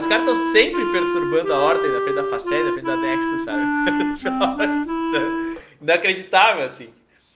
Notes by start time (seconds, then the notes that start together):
0.00 E4
0.70 F4
1.42 G4
2.43 F4
2.81 E4
3.47 D4
4.20 C4
4.54 D4
4.85 E4